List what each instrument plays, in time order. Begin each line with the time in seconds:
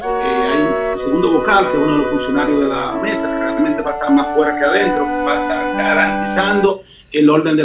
0.00 bassoon A#3, clarinet F#4, oboe C#5, flute F#5
0.48 flute E5
0.95 bassoon B3, oboe B4, flute D#5
2.87 bassoon C#4, clarinet E4, oboe A4, flute E5
3.82 bassoon D4, clarinet D4, flute F#5
4.76 bassoon B3, oboe B4
5.72 bassoon G3, flute G5